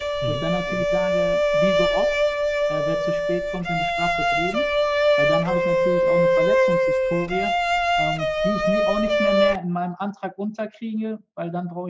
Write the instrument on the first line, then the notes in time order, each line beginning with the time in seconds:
violin
0.00 D5
3.64 F5
4.53 D5
5.45 C5
7.29 F5
8.18 D#5
9.09 D5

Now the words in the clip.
Mhm. Wo ich mhm. dann natürlich sage, wie so oft, äh, wer zu spät kommt, den bestraft das Leben. Weil dann habe ich natürlich auch eine Verletzungshistorie, ähm, die ich nie, auch nicht mehr mehr in meinem Antrag unterkriege, weil dann brauche